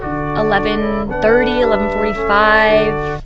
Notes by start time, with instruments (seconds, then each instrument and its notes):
0.00 tuba D3, trombone F#4, horn A4, trumpet D5
0.55 tuba D4
0.78 tuba C#4, trombone E4
1.08 tuba B3, trombone D4, horn B4, trumpet F#5
1.33 tuba A3
1.60 tuba G3, trumpet E5
2.12 tuba A3, trombone C#4, horn A4
2.39 trumpet D5
2.66 tuba D3, trombone F#4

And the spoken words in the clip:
11:30, 11:45